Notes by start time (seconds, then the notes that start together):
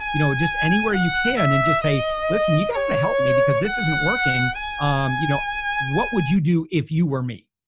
0.00 G#5
0.93 F#5
1.36 E5
1.81 D#5
2.73 C#5
3.64 F#5
4.55 G#5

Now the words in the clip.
you know just anywhere you can and just say listen you got to help me because this isn't working. Um, you know what would you do if you were me